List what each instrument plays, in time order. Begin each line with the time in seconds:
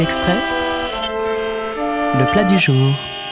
0.00 bassoon C4, clarinet E4, oboe G4, flute E5
0.47 bassoon B3
0.88 bassoon A3, clarinet A4, oboe C5
1.75 bassoon D4, oboe D5, flute F5